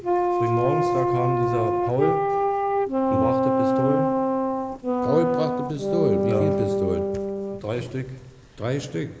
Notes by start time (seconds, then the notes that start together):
0.00 F4
1.94 G4
2.87 C4
4.80 B3
5.71 G3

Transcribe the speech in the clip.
Frühmorgens, da kam dieser Paul und brachte Pistolen. Paul brachte Pistolen. Wie Ja. viele Pistolen? Drei Stück. Drei Stück.